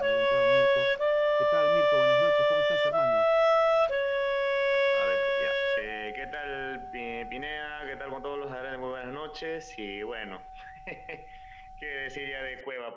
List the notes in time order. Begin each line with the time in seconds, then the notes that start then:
0.00 C#5
0.99 D5
2.92 E5
3.89 C#5
5.82 F#5